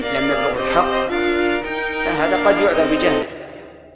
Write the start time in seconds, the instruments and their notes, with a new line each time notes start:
0.00 cello A#3, viola A#4, violin D5 F5
0.29 viola G#4
0.56 cello C4, viola G4, violin C5 D#5
1.07 cello D4, viola F4, violin A#4 F5
1.61 viola D#4, cello D#4, violin G5
2.16 cello A#3, viola D4, violin F5
2.69 cello C4, viola D#4, violin D#5
2.99 violin A4